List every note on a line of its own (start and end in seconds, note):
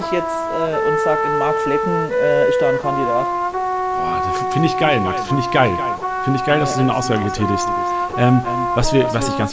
0.00 0.71 E4
0.72 2.10 A4
2.10 2.80 B4
2.82 3.53 F4
3.53 5.27 F#4
5.27 5.98 F4
6.01 7.40 F#4
7.40 8.10 F4
8.11 8.44 F#4
8.44 8.79 F4
8.82 9.17 D#4
9.17 9.51 C#4